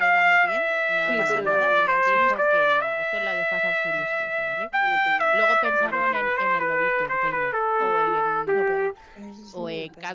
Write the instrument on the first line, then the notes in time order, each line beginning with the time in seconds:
trumpet
0.00 F5
0.47 E5
1.45 D5
1.87 C5
2.38 D5
2.81 E5
4.72 G5
5.19 E5
5.63 D5
5.91 C5
6.13 B4
6.37 C5
6.59 B4
7.09 C5
7.32 B4
7.52 A4
8.47 G4